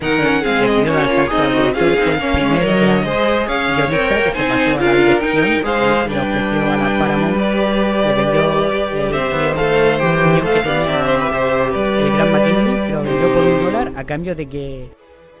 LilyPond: <<
  \new Staff \with { instrumentName = "violin" } { \time 4/4 \tempo 4 = 138 fis''4 f''8 dis''8 cis''4 dis''4 | f''2 dis''2 | f''4 g''4 gis''4 f''4 | g''4 f''4 g''2~ |
g''4 d''2.~ | d''4 e''4 f''4 g''4 | f''4 e''2 d''4~ | d''2 c''2 | }
  \new Staff \with { instrumentName = "violin" } { \time 4/4 ais'4 gis'4 fis'8 f'8 dis'4 | gis'4 cis''2 c''4 | cis''2 c''4 ais'4~ | ais'4 c''4 b'2~ |
b'1~ | b'4 c''2.~ | c''8 d''4 c''16 b'16 c''4 b'4~ | b'2 g'2 | }
  \new Staff \with { instrumentName = "viola" } { \time 4/4 dis'8 cis'8 c'4 cis'4 gis'8 fis'8 | f'8 dis'8 cis'4 ais'4 gis'4~ | gis'4 ais'4 dis'4 f'4 | dis'4 gis'4 d'2~ |
d'4 g'2.~ | g'2 a'4 g'4 | a'8 g'2.~ g'8~ | g'2 dis'2 | }
  \new Staff \with { instrumentName = "cello" } { \time 4/4 dis4 gis4 ais4 c'4 | cis'8 c'8 ais8 gis8 fis4 gis4 | cis'4 c'8 ais8 c'4 d'4 | dis'4 gis4 g2~ |
g1~ | g4 c'8 b8 a4 e4 | a8 b8 c'4 c4 g4~ | g2 c2 | }
>>